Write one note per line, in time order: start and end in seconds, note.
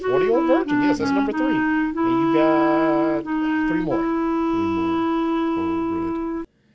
0.00 0.31 F#4
0.31 0.63 E4
0.64 0.96 D4
0.97 1.29 C#4
1.29 1.93 D#4
1.93 3.22 E4
3.22 3.87 D#4
3.87 6.45 E4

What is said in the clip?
40 Old Virgin. Yes, that's number three. And you got three more. Three more. Paul Rudd.